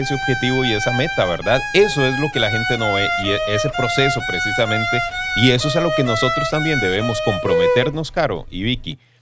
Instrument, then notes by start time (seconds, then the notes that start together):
violin
0.00 G5
1.41 G#5
2.32 F#5
2.79 F5
3.23 D#5
3.73 F5
4.19 F#5
4.65 F5
5.10 F#5
5.60 D#5
6.06 E5
6.51 F#5
6.98 D#5
7.44 B4